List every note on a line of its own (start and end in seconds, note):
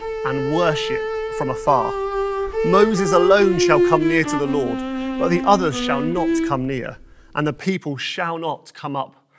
0.00 1.66 A4
1.66 2.51 G4
2.53 2.94 A4
2.94 3.36 G4
3.39 4.00 F4
4.00 4.21 E4
4.24 4.42 D4
4.42 5.70 C4
5.70 6.13 B3
6.15 6.58 E4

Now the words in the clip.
and worship from afar. Moses alone shall come near to the Lord, but the others shall not come near, and the people shall not come up